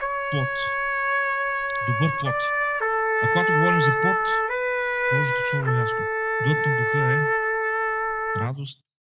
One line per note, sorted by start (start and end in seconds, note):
0.00 2.25 C#5
2.25 2.80 D5
2.80 4.49 A4
4.49 5.62 B4
5.66 8.46 A4